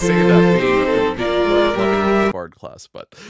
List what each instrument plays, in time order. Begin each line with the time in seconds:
0.00 cello F3, viola F4, violin A4 C5
0.55 cello C4, viola D#4, violin G4
0.85 violin A4
1.17 cello A#3, viola F4, violin A#4 D5
1.45 cello G#3
1.73 cello G3, viola G4, violin E5